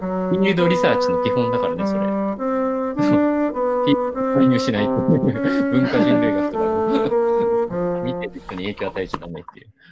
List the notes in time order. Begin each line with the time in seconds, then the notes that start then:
0.00 F#3
0.56 B3
1.77 G3
2.37 C4
2.95 D4
3.53 B3
4.13 C4
4.73 C3
5.32 C#4
5.93 D4
6.52 A3
7.08 A#3
7.69 F3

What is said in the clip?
フィールドリサーチの基本だからね、それ。介入しないっていう、文化人類学とかの、見てる人に影響を与えちゃダメっていう。